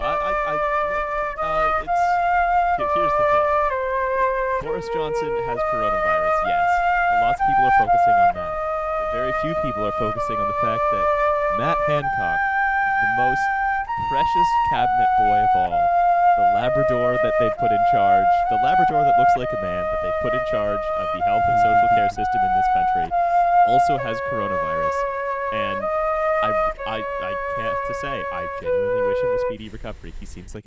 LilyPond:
\new Staff \with { instrumentName = "flute" } { \time 4/4 \tempo 4 = 65 d''4. dis''8 f''4 d''4 | c''4 ais'4 dis''4 f''4 | g''8 f''8 dis''2 d''4~ | d''4 g''2 ais''4 |
fis''4 f''4 dis''4 f''4 | fis''8 f''8 dis''2 f''4 | fis''4 f''4 cis''2 | dis''4 cis''2 b'4 | }